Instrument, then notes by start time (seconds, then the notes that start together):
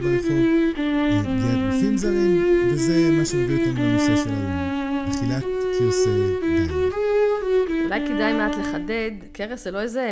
viola
0.00 F4
0.23 E4
0.76 D4
1.24 C4
2.03 F4
2.76 E4
3.30 F4
3.49 E4
3.76 D4
4.25 C#4
5.40 F#4
6.41 E4
6.69 F#4
6.91 G#4
7.41 F#4
7.67 E4
7.92 D4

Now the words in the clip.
ברחוב. אה, בליעת גופים זרים, וזה מה שמביא אותנו לנושא של היום, אכילת קרסי דייג. אולי כדאי מעט לחדד, קרס זה לא איזה